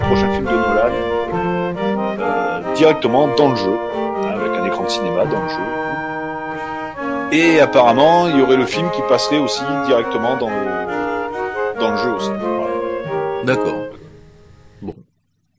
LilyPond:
<<
  \new Staff \with { instrumentName = "clarinet" } { \time 4/4 \tempo 4 = 138 d''4 f''4 d''4 c''4 | d''8 dis''8 f''4 dis''4 d''4~ | d''4. dis''8 f''4 d''4 | g''1 |
gis''4 g''4 gis''4 f''4 | dis''2 f''4 fis''4 | gis''8 fis''8 f''4 fis''4 f''4 | dis''4 cis''2 c''4 | }
  \new Staff \with { instrumentName = "saxophone" } { \time 4/4 ais'4 c''4. ais'8 a'4 | ais'4 gis'4 g'8 a'8 ais'4~ | ais'2 c''4 ais'4~ | ais'1 |
cis''4 gis'4 c''4 gis'8 ais'8 | c''2 cis''2 | dis''4 ais'4. c''8 cis''4~ | cis''8 c''4. ais'4 gis'4 | }
  \new Staff \with { instrumentName = "saxophone" } { \time 4/4 g'4 f'2. | ais8 c'8 d'4 dis'4 f'4~ | f'4 g'4 f'2 | dis'1 |
ais4 dis'2 f'8 fis'8 | gis'2. ais'4 | gis'2 fis'8 gis'8 ais'4~ | ais'8 f'4. g'4 dis'4 | }
  \new Staff \with { instrumentName = "double bass" } { \time 4/4 g4 a4 ais4 f4 | g4 ais4 c'4 ais4~ | ais4 a8 g8 a4 ais4 | dis2. dis'4 |
cis'4 c'4 gis4 cis'4 | gis2 cis'4 c'8 ais8 | c'4 d'4 dis'4 ais8 gis8 | g8 a8 ais4 dis4 gis4 | }
>>